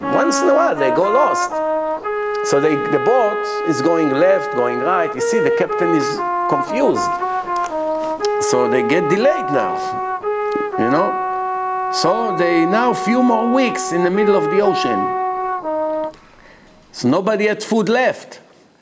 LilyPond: \new Staff \with { instrumentName = "trombone" } { \time 4/4 \tempo 4 = 119 cis'4. dis'8 f'4 dis'4 | gis'1~ | gis'2~ gis'16 ais'4 gis'8.~ | gis'16 f'4 dis'8 f'8 fis'8 f'8 dis'8.~ |
dis'16 gis'2 fis'4.~ fis'16~ | fis'16 gis'4 fis'2~ fis'8.~ | fis'1 | gis'4 fis'2 dis'4 | }